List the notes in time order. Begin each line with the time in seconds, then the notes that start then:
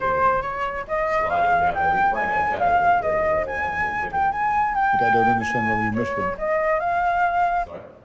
0.00 C5
0.42 C#5
0.87 D#5
1.29 F5
1.74 G5
2.14 G#5
2.58 F5
3.02 D#5
3.46 G#5
4.11 G5
4.32 G#5
4.74 G5
5.39 G#5
5.93 C#5
6.38 D#5
6.79 F5